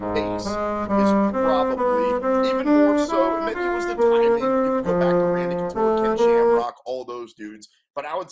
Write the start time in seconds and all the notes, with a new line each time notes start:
0.00 G#2
0.44 G#3
0.88 G3
1.32 C4
1.76 B3
2.21 C4
2.64 D4
3.08 E4
3.54 F4
3.96 A#3
4.39 C4
4.84 F3
5.74 A3
6.16 A#3